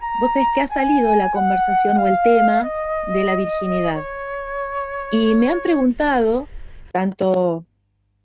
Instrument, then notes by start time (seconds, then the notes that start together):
flute
0.00 A#5
0.69 G#5
1.34 F#5
1.97 F5
2.62 D#5
3.93 C#5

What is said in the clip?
vos sabés que ha salido la conversación o el tema de la virginidad. Y me han preguntado, tanto